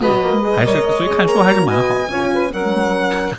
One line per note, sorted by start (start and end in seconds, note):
0.00 0.20 B3
0.00 0.41 F#4
0.00 0.64 B4
0.00 1.27 D#5
0.22 0.41 A#3
0.41 0.62 G#3
0.41 0.62 G#4
0.63 0.81 G3
0.63 1.03 A#4
0.63 1.67 C#5
0.81 1.23 G#3
1.03 1.45 G#4
1.26 1.67 A#3
1.26 1.67 A#5
1.46 2.08 F#4
1.67 2.08 B3
1.67 2.09 D#5
1.67 2.51 G#5
2.08 2.50 C#4
2.08 2.52 F4
2.08 2.31 C#5
2.33 2.52 B4
2.52 3.33 F#3
2.52 3.33 C#4
2.52 3.33 A#4
2.52 3.33 F#5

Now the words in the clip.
是，还是所以看书还是蛮好的，我觉得。嗯